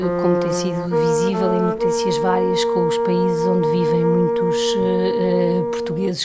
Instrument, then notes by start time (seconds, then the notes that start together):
bassoon
0.00 F3
0.90 A#3
1.31 A3
1.78 A#3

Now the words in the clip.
como tem sido visível em notícias várias, com os países onde vivem muitos uh, portugueses